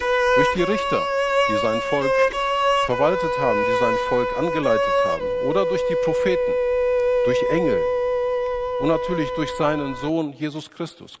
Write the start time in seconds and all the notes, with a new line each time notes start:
0.00 B4
0.58 C#5
2.01 C5
2.32 C#5
2.90 B4
4.62 C#5
5.19 B4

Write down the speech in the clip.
durch die Richter, die sein Volk verwaltet haben, die sein Volk angeleitet haben, oder durch die Propheten, durch Engel und natürlich durch seinen Sohn Jesus Christus.